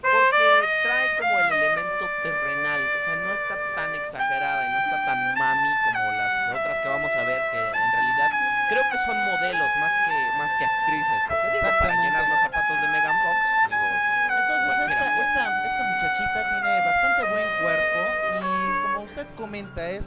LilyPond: \new Staff \with { instrumentName = "trumpet" } { \time 4/4 \tempo 4 = 101 c''8 d''8 dis''4 f''8 dis''8 d''4~ | d''2. g''4~ | g''4 a''4 fis''4 e''4~ | e''4 a''4 gis''4 fis''4 |
gis''4 a''2 e''4 | a''4 gis''4 a''4 gis''4 | fis''4 gis''4 fis''2 | f''4 dis''2 cis''4 | }